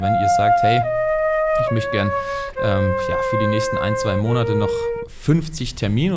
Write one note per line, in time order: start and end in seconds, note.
0.00 0.83 F5
0.83 1.66 D#5
1.66 2.51 C#5
2.55 4.24 C5
4.24 5.08 A#4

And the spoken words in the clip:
wenn ihr sagt, hey, ich möchte gern ähm, ja, für die nächsten ein, zwei Monate noch 50 Termine